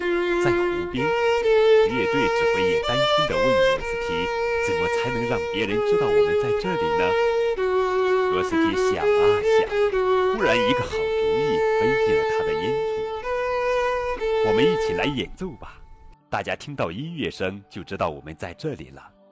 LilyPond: \new Staff \with { instrumentName = "violin" } { \time 4/4 \tempo 4 = 127 f'2 ais'4 a'4 | ais'2 d''4 c''4 | ais'1 | gis'2 ais'2 |
fis'2 e'8 fis'8 gis'4 | a'8 gis'8 fis'4 b'4 a'4~ | a'1 | b'2 a'2 | }